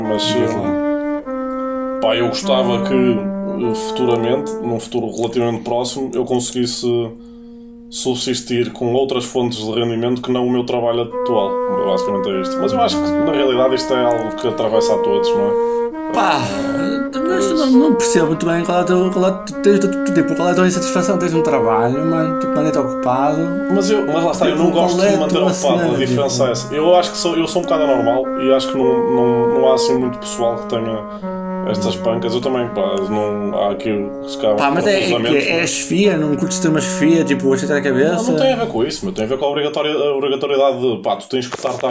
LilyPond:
\new Staff \with { instrumentName = "bassoon" } { \time 4/4 \tempo 4 = 50 dis'8 d'8 c'4 g4 a4 | ais1~ | ais4~ ais16 b4 c'8 d'8 dis'8.~ | dis'16 ais4 dis'8 cis'8 c'8 ais8 gis8.~ |
gis16 cis'4 c'8 ais8 c'4 cis'8.~ | cis'16 fis4.~ fis16 gis4 cis'8 c'8 | ais4 gis4 fis4 gis4 | cis2 fis2 | }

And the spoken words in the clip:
Mas uh, pá, eu gostava que uh, futuramente, num futuro relativamente próximo, eu conseguisse subsistir com outras fontes de rendimento que não o meu trabalho atual. Basicamente é isto. Mas eu acho que na realidade isto é algo que atravessa a todos, não é? Pá, mas isso. não, não percebo muito bem qual é, o teu, qual, é, tens, tipo, qual é a tua insatisfação. Tens um trabalho, mano, tipo, mandei-te ocupado. Mas, eu, mas lá está, eu Tipo, não qual gosto é de a manter tua ocupado. cena, A diferença tipo? é essa. Eu acho que sou, eu sou um bocado anormal e acho que não, não, não há assim muito pessoal que tenha estas pancas. Eu também, pá, não há aqui se calhar, Pá, mas é, é, é, não chefia, não curtes ter uma chefia, tipo, acheitar a cabeça. Não, não tem a ver com isso, meu. tem a ver com a obrigatória- a obrigatoriedade de pá, tu tens que estar-te a